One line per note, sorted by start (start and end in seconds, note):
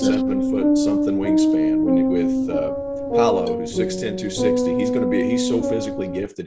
0.00 0.60 C4
0.60 1.23 D4
1.24 1.85 D#4
1.85 2.48 C4
2.50 3.10 C#4
3.10 3.72 A#3
3.74 4.36 F#3
4.37 5.60 B3
5.60 6.22 C#4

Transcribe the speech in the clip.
seven foot something wingspan. When with uh, Paolo, who's 6'10, 260, he's going to be, he's so physically gifted.